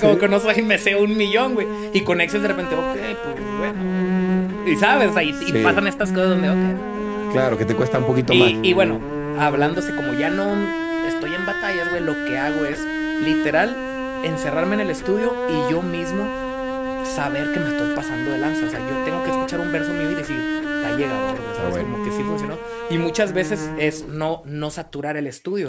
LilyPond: \new Staff \with { instrumentName = "cello" } { \time 4/4 \tempo 4 = 80 ais4 gis2 cis'8 c'8 | ais8 gis8 fis4 gis4 cis'4 | fis4 gis4 a4 a,4 | d4 d'4 e'4 f'4 |
d'4 dis'4 c'2 | b4 c'2 d'4 | dis'4 c'4 d'4 dis'8 d'8 | c'8 ais8 gis4 ais4 dis4 | }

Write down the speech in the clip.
Como con oso y me sé un millón, güey, y con exa de repente, ok, pues bueno, y sabes, o y, pasan estas cosas donde, ok, claro, que te cuesta un poquito más. Y bueno, hablándose como ya no estoy en batallas, güey, lo que hago es literal encerrarme en el estudio y yo mismo saber que me estoy pasando de lanza. O sea, yo tengo que escuchar un verso mío y decir, está llegador, güey, ¿sabes? Como que sí funcionó. Y muchas veces es no, no saturar el estudio.